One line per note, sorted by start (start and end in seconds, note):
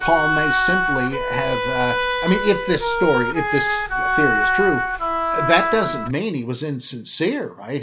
0.00 1.10 F#4
1.12 2.78 B4
2.80 3.34 A#4
3.34 3.89 G#4
3.89 4.98 F#4
4.98 6.10 E4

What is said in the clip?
Paul may simply have, uh, I mean, if this story, if this theory is true, that doesn't mean he was insincere, right?